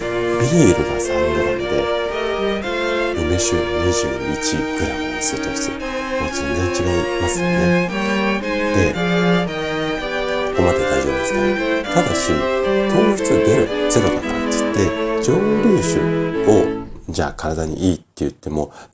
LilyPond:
<<
  \new Staff \with { instrumentName = "violin" } { \time 4/4 \tempo 4 = 114 d''2 c''4 d''4 | dis''4 f''4 d''2 | g''2. gis''4~ | gis''4 ais''4 gis''4 g''4 |
gis''4 f''4 g''2 | e''8 f''8 g''4. f''8 e''4 | d''4 c''4 d''4 e''8 d''8 | cis''4 b'2 a'4 | }
  \new Staff \with { instrumentName = "violin" } { \time 4/4 f'4 ais'4 c''4 ais'4~ | ais'4 c''4 ais'2~ | ais'2. c''4 | cis''2 c''4 cis''4 |
c''4 d''4 dis''4 d''4 | c''4 b'4 c''8 d''4 c''8~ | c''8 b'8 a'4 gis'8 fis'8 e'4~ | e'4 fis'4 e'2 | }
  \new Staff \with { instrumentName = "viola" } { \time 4/4 ais4 f'2. | g'4 f'2. | dis'1 | f'2. ais4 |
dis'4 gis'4 ais'4 g'4~ | g'4. f'8 e'8 d'8 e'16 f'16 g'8~ | g'8 f'8 e'4 d'4 b4 | a4. gis16 fis16 gis4 cis'4 | }
  \new Staff \with { instrumentName = "cello" } { \time 4/4 ais,4 ais4 a4 ais4 | a8 g8 a4 ais2 | dis'2 cis'4 c'4 | cis'8 c'8 ais4 f4 g4 |
gis4 f4 dis4 b4 | c'8 d'8 e'8 g8 a8 b8 c'4 | g4 a4 b4 gis4 | a4 d4 e4 a,4 | }
>>